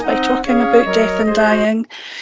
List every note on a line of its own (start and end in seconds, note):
0.00 0.45 C4
0.00 0.41 D#4
0.00 0.41 D#5
0.00 0.44 F#5
0.43 0.85 C#4
0.43 0.85 G#4
0.43 1.25 C#5
0.43 0.84 F5
0.84 1.25 F#3
0.84 1.26 A#4
0.84 1.65 D#5
1.25 1.65 G#3
1.25 1.46 G#4
1.25 1.65 C5
1.46 1.65 F#4